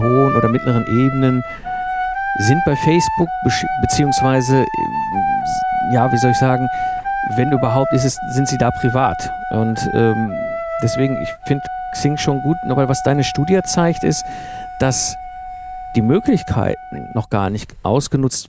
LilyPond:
\new Staff \with { instrumentName = "flute" } { \time 4/4 \tempo 4 = 111 d''4 e''2 fis''4 | g''4 a''4 fis''4. g''8 | a''4. g''8 fis''4 g''4 | fis''4 g''8 fis''8 e''4 fis''4~ |
fis''2 g''4 e''4~ | e''4 fis''2.~ | fis''1~ | fis''1 | }